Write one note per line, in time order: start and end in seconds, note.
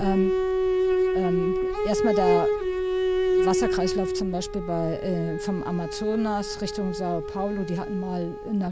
0.00 1.74 F#4
1.74 2.60 G#4
2.60 4.34 F#4
4.34 8.68 G#4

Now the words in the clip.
ähm, ähm, erstmal der Wasserkreislauf zum Beispiel bei äh, vom Amazonas Richtung Sao Paulo, die hatten mal in der